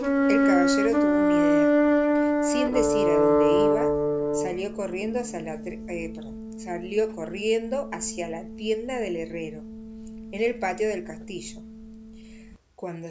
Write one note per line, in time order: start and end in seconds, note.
0.00 0.90 C#4
0.91 2.70 D4
2.72 4.47 D3
4.47 12.53 A3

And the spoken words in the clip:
el caballero tuvo una idea. Sin decir a dónde iba, salió corriendo hacia la, eh, salió corriendo hacia la tienda del herrero, en el patio del castillo. Cuando